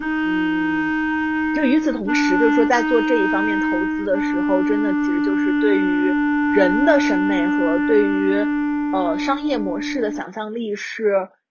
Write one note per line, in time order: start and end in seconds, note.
0.00 2.01 D#4
2.04 2.71 D4
2.71 4.07 D#4
4.09 10.23 D4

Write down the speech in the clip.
嗯，就与此同时，就是说，在做这一方面投资的时候，真的其实就是对于人的审美和对于。呃，商业模式的想象力是，